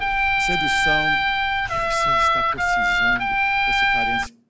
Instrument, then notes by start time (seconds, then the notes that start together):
oboe
0.00 G5
1.69 E5
2.57 F5
3.19 G5